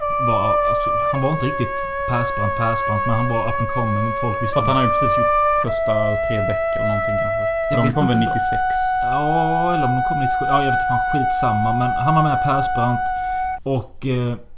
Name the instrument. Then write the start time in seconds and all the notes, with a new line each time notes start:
flute
0.00 D5
1.13 C#5
4.52 D5
5.66 E5
7.92 F#5